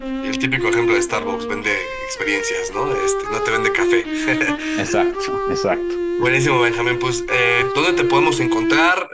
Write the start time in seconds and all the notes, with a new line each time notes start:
0.00 C4
0.57 F4
1.09 A#3
1.63 C5
2.16 A#4
2.72 G4
3.24 G#4
3.51 G4
3.77 F4
4.05 D#4
4.45 D4
4.57 D#4
4.88 F4
5.13 G4
5.68 F4
7.28 G4
7.81 F4
8.35 E4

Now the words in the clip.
El típico ejemplo de Starbucks vende experiencias, ¿no? Este, no te vende café. exacto, exacto. Buenísimo, Benjamín. Pues, eh, ¿dónde te podemos encontrar?